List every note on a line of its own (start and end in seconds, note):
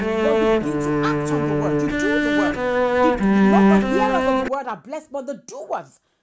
0.00 0.61 A3
0.61 1.89 D3
1.90 2.54 D4
2.54 3.18 B3
3.19 3.81 G3
3.81 4.45 C4